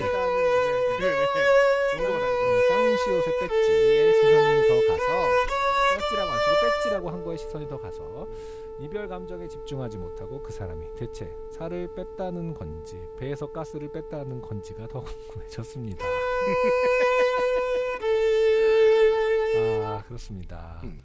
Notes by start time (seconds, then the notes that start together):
0.00 B4
1.00 C#5
1.98 B4
3.48 A4
4.97 B4
5.49 C#5
5.99 D5
6.99 A4
15.99 B4
17.99 A4